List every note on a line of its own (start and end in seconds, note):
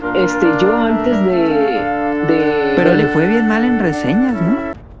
0.00 0.42 A#2
0.00 1.29 D4
0.00 0.87 F4
0.00 0.42 A#4
0.42 0.85 A#3
0.42 0.85 D5
0.87 1.08 A3
0.87 1.31 A#4
0.87 1.49 E5
1.09 1.28 G3
1.28 1.71 A3
1.28 1.73 C#4
1.28 4.73 A4
1.49 2.14 F5
1.72 3.88 D3
1.72 4.31 D4
2.17 4.33 F#5
3.89 4.31 D4
4.31 4.73 C#4
4.31 4.73 E4
4.31 4.73 E5